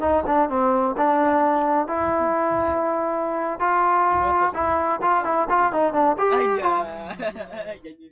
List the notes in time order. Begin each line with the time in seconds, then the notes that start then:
0.00 D#4
0.26 D4
0.49 C4
0.97 D4
1.87 E4
3.59 F4
4.53 E4
5.01 F4
5.24 E4
5.49 F4
5.72 D#4
5.93 D4
6.18 G4
6.62 F4